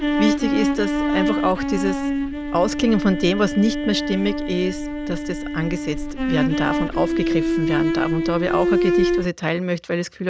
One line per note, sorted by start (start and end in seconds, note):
0.00 0.38 D4
0.39 0.76 C#4
0.76 1.53 D4
1.56 2.31 C#4
2.31 6.16 D4
6.16 6.50 C4
6.50 6.88 D4
6.94 8.47 E4
8.47 9.23 F4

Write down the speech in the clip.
wichtig ist, dass einfach auch dieses Ausklingen von dem, was nicht mehr stimmig ist, dass das angesetzt werden darf und aufgegriffen werden darf. Und da habe ich auch ein Gedicht, was ich teilen möchte, weil ich das Gefühl